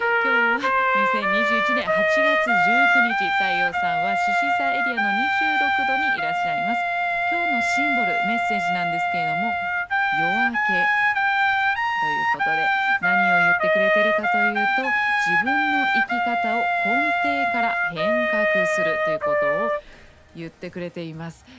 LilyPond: \new Staff \with { instrumentName = "trumpet" } { \time 4/4 \tempo 4 = 97 ais'4 c''4 d''4 dis''4 | f''4 g''4 f''2 | g''2 f''2~ | f''1 |
g''4 gis''4 g''4 ais''4 | g''4 f''4 dis''4 f''8 g''8 | gis''4 g''4 f''2~ | f''4 dis''2 d''4 | }